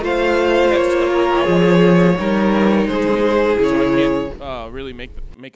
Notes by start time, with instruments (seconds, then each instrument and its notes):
0.00 cello A3, viola F4, violin C5 F5
0.73 cello A#3, violin C#5
1.10 violin A#4
1.43 cello F3, violin G#4
2.17 cello G3, viola D#4, violin A#4
2.85 cello G#3, violin G#4 C5
3.56 cello C#3, viola E4
3.63 violin C#5